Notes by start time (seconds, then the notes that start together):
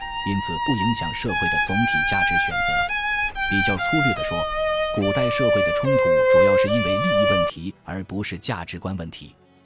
0.00 A#5
1.28 G#5
1.68 G5
2.50 F5
2.89 G#5
3.34 G5
3.78 F5
4.16 D#5
5.01 D5
5.84 C5
6.67 D5